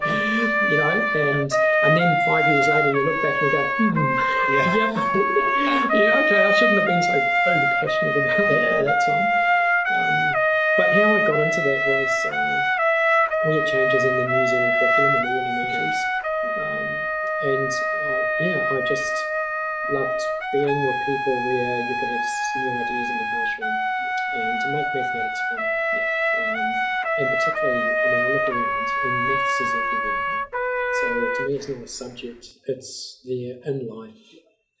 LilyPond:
\new Staff \with { instrumentName = "trumpet" } { \time 4/4 \tempo 4 = 61 d''4. dis''8 f''4 cis''4 | c''4 cis''4 dis''4 f''4 | dis''4 f''4 fis''8 dis''4 e''8~ | e''8 fis''8 e''8 dis''4 e''4 fis''8~ |
fis''8 dis''2.~ dis''8~ | dis''8. fis''16 gis''2. | fis''2 e''4 fis''8 e''8 | dis''4 cis''2 b'4 | }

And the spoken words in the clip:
you know, and and then five years later you look back and you go, hmm, Yeah. yep, yeah, okay, I shouldn't have been so over passionate about that Yeah. at that time. Um, but how I got into that was uh, we had changes in the New Zealand curriculum in the early Okay. nineties, Yeah. um, and uh, yeah, I just loved being with people where you could have new ideas in the classroom and to make mathematics fun. Yeah. Um, and particularly, I mean, I look around and maths is everywhere. So to me, it's not a subject; it's there in life,